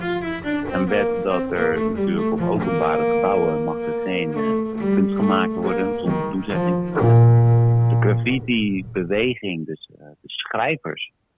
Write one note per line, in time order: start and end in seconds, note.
0.00 0.21 F4
0.21 0.43 E4
0.43 0.65 D4
0.69 0.87 C4
0.87 1.28 A#3
1.28 1.50 C4
1.56 1.74 A#3
1.74 1.95 A3
1.95 2.16 G3
2.16 2.38 A3
2.39 2.60 F3
2.62 4.36 A#3
4.36 4.79 A3
4.80 5.21 G3
5.21 5.64 A3
5.67 6.07 A#3
6.07 6.51 D#3
6.53 6.96 F3
7.00 8.30 A#2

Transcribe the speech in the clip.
een wet dat er natuurlijk op openbare gebouwen mag er geen kunst gemaakt worden zonder Mhm. toezegging. Ja. De graffiti-beweging, dus eh, de schrijvers,